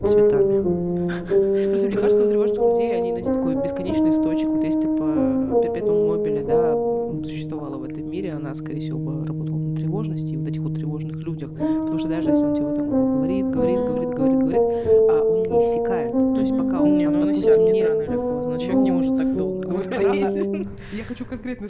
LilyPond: \new Staff \with { instrumentName = "tuba" } { \time 4/4 \tempo 4 = 93 gis8 g8 f4 g4 gis4 | ais4 c'8 cis'8 dis'2 | c'8 ais8 gis4 ais4 dis4~ | dis1~ |
dis2 dis'4 d'4 | c'4 b4 c'8 ais8 a4 | ais4 c'4 d'4 a4 | b4 c'4 fis4 g4 | }